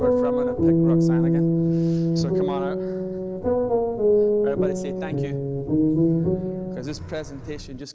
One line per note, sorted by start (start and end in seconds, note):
0.00 0.57 B3
0.58 2.28 E3
2.28 3.41 F#3
3.43 3.69 B3
3.69 3.97 A#3
3.97 4.54 G#3
4.56 5.10 F#3
5.10 5.67 C#3
5.68 5.95 D#3
5.95 6.23 E3
6.24 6.81 F#3